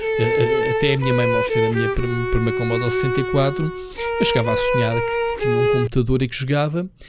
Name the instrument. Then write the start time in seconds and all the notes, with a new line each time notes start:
violin
0.00 A4
1.01 B4
1.48 A4
1.74 G4
1.97 F#4
3.96 A#4
4.43 B4
4.89 A#4
5.39 G#4